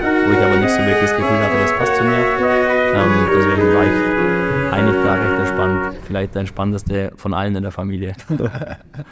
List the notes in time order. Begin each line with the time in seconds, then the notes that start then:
0.00 D#4 F#4 A#4 F#5
0.33 C#4
0.61 C4 G#4 D#5
0.88 G#3
1.20 C#4 C#5 E5
1.49 B3
1.77 A#3 F#4 F#5
2.07 E5
2.37 B3 D#5
2.68 B4
2.97 F3 G#4 C#5
3.26 G3 D#4 A#4
3.56 G#3 G#4 B4
3.86 F#3
4.16 F3 C#4
4.50 C#3
4.76 F#3 F#4 A#4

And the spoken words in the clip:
wo ich aber nicht so wirklich das Gefühl hatte, das passt zu mir. Ähm, deswegen war ich eigentlich da recht entspannt. Vielleicht der entspannteste von allen in der Familie.